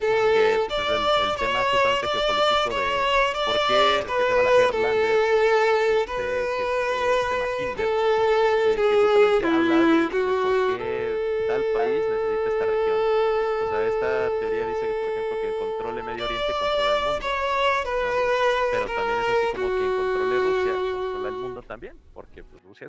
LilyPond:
\new Staff \with { instrumentName = "violin" } { \time 4/4 \tempo 4 = 89 a'4 d''4 cis''4 d''4 | cis''4 d''4 b'4 a'4~ | a'4 b'2~ b'8 a'8~ | a'4 gis'4 e'4 fis'4 |
a'1~ | a'1 | d''4. cis''4 b'4. | ais'4 fis'2. | }